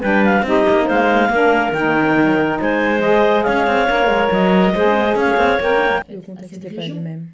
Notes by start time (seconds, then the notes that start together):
0.00 G3 D4 B4 G5
0.24 F5
0.42 C4 D#4 G4 D#5
0.69 A#3
0.84 G#3 C5 F5
1.29 A#3 D4 A#4
1.72 D#3 D#4 G5
2.60 G#3 C5 G#5
3.00 G#4 D#5
3.42 C#4 C#5 F5
3.66 C4
3.89 A#3 A#4
4.06 G#3
4.31 F#3 D#5
4.74 G#3 G#4 C5
5.15 C#4 C#5 F5
5.37 C4
5.59 A#3 A#4 G5